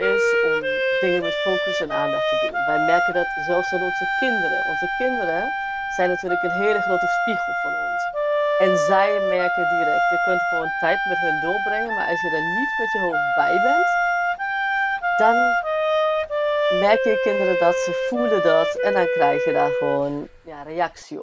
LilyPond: \new Staff \with { instrumentName = "clarinet" } { \time 4/4 \tempo 4 = 96 ais'4 c''4 d''4 dis''4 | f''4 g''2.~ | g''2 f''2~ | f''4 d''2 f''4~ |
f''4 g''2 a''4~ | a''4 f''2 g''4 | f''4 dis''4 d''4 c''4~ | c''4 d''4 b'2 | }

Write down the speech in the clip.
is om dingen met focus en aandacht te doen. Wij merken dat zelfs aan onze kinderen. Onze kinderen zijn natuurlijk een hele grote spiegel van ons. En zij merken direct, je kunt gewoon tijd met hun doorbrengen, maar als je er niet met je hoofd bij bent, dan merk je kinderen dat, ze voelen dat en dan krijg je daar gewoon ja, reactie